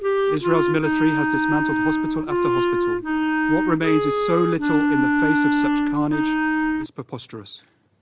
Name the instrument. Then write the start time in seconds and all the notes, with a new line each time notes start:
clarinet
0.00 G4
0.40 F4
0.78 D#4
2.26 F4
3.01 D#4
3.81 G#4
4.57 D4
6.08 D#4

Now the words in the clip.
Israel's military has dismantled hospital after hospital. What remains is so little in the face of such carnage is preposterous.